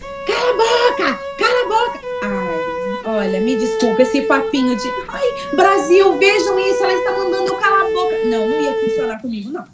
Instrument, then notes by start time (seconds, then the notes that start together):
violin
0.01 C#5
2.02 B4
3.03 A4
4.54 B4
5.10 C#5
6.10 B4
7.62 A4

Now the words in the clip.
cala a boca, cala a boca. Ai, olha, me desculpa, esse papinho de, ai, Brasil, vejam isso, ela está mandando eu calar a boca. Não, não ia funcionar comigo, não.